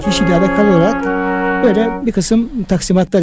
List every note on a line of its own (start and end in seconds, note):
0.00 1.03 F3
0.00 2.07 C#4
0.00 1.03 G#4
0.00 1.00 C#5
1.00 2.04 F#3
1.00 2.05 F#4
1.00 2.01 A#4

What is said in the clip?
kişiyle alakalı olarak böyle bir kısım taksimatlar